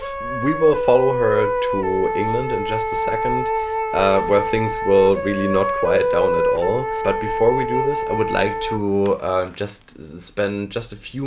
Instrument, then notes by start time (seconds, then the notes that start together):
flute
0.00 C#5
0.73 B4
1.82 A4
5.13 C#5
5.84 B4
6.60 A4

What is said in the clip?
We will follow her to England in just a second uh, where things will really not quiet down at all. But before we do this, I would like to uh, just spend just a few